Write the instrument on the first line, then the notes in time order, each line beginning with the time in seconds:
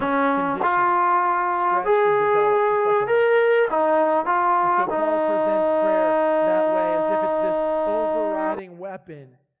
trombone
0.00 C#4
0.62 F4
1.84 G#4
3.07 A#4
3.70 D#4
4.26 F4
4.90 D#4